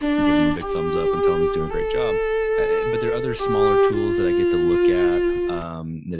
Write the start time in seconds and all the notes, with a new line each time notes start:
0.01 D4
0.61 G4
1.70 A4
3.38 G4
3.93 F4